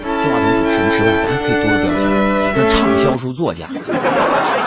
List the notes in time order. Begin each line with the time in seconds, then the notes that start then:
0.00 C#4 E4 A4
0.06 A5
0.64 G5
1.27 D4 F#5
1.89 G3 B4 E5
2.53 A3 C#4 A4
2.83 G4